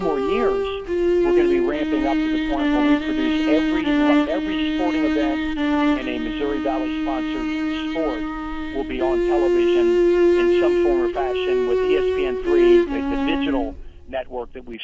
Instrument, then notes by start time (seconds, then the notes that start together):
viola
0.00 G4
0.87 F4
1.72 D#4
2.57 D4
3.00 D#4
3.84 D4
4.27 D#4
5.56 D4
5.99 D#4
8.99 F4
11.14 F#4
12.45 F4
12.86 C#4